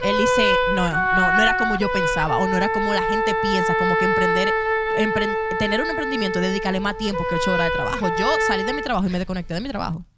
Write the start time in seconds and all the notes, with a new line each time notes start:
0.00 B4
0.91 F#4
1.80 B4
2.27 A4
7.12 B4
8.01 A4